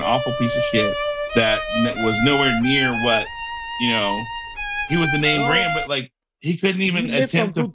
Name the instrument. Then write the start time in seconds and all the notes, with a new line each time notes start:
violin
0.00 D5
1.29 D#5
1.95 F5
2.63 G5
2.92 G#5
3.25 A#5
4.56 G#5
4.89 G5
5.23 F5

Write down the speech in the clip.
awful piece of shit that was nowhere near what you know. He was the name well, brand, but like he couldn't even he attempt on good